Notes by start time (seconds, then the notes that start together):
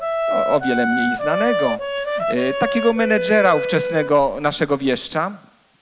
0.00 E5
0.59 F#5
1.18 D5
1.78 C#5
2.05 D5
2.19 E5
2.35 C#5
2.95 B4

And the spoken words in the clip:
o, o wiele mniej znanego, y, takiego menedżera ówczesnego naszego wieszcza,